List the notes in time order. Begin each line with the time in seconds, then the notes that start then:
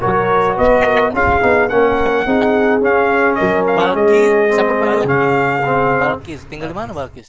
0.00 F#3 F#4 A#4 C#5
0.55 B3 B4 D#5
0.83 A#4
1.13 C#4 F4 G#4 F5
1.41 B3 D#4
1.69 A#3 C#4 A#4 F#5
2.26 C4 D#4 G#4
2.80 C#4 F5
3.35 F#3 A#4 D#5
3.66 F5
3.81 F#5
3.93 G#3 G#4 D#5
4.48 C4
5.03 C#3 C#4 F5
5.64 C4